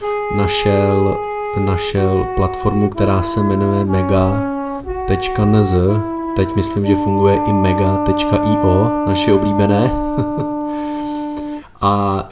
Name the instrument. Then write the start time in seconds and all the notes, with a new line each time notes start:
saxophone
0.00 G#4
1.93 F#4
2.92 E4
3.85 C#4
4.83 F#4
5.83 E4
6.78 D4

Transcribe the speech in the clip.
našel, našel platformu, která se jmenuje Mega mega.nz, teď myslím, že funguje i mega.io, naše oblíbené. a